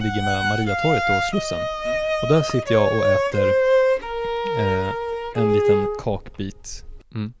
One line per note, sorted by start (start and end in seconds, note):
0.00 0.66 F#5
0.66 1.32 F5
1.32 2.65 D#5
2.65 3.32 C#5
3.32 3.98 C5
4.01 5.34 A#4
5.34 6.00 G#4